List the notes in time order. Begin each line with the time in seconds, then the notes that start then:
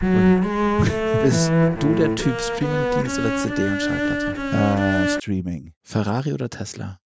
0.01 F#3
0.42 G#3
0.88 A3
1.31 E3
1.74 A2
2.21 A#3
2.61 B3
3.06 C#4
3.48 D4
4.36 C#4
4.77 D4